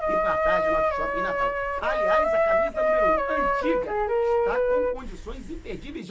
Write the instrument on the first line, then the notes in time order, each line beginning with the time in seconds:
flute
0.00 D#5
0.90 C#5
1.82 D#5
2.24 E5
2.74 D#5
3.17 C#5
3.61 B4
3.86 G#4
4.08 A#4
4.52 B4